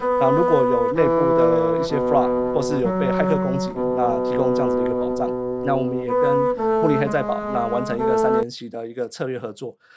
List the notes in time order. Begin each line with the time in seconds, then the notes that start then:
0.00 B3
0.95 E3
1.87 B2
2.83 F#3
3.72 B2
6.07 B3
6.57 A3
7.04 G#3
7.97 A3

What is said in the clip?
那如果有内部的一些 fraud 或是有被骇客攻击，那提供这样子的一个保障。那我们也跟慕尼黑再保那完成一个三年期的一个策略合作。